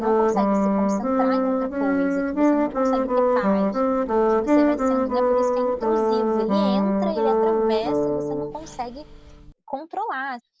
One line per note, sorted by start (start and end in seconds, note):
0.00 0.33 A3
0.33 1.01 G3
1.01 1.70 C4
1.70 2.34 C#4
2.34 2.68 D4
2.73 3.07 C4
3.07 3.41 B3
3.42 3.72 G3
3.72 4.06 C4
4.07 4.41 A3
4.45 4.77 D4
4.77 5.08 C4
5.08 5.76 B3
5.80 6.46 A3
6.46 7.14 G3
7.14 7.81 A3
7.81 8.49 D3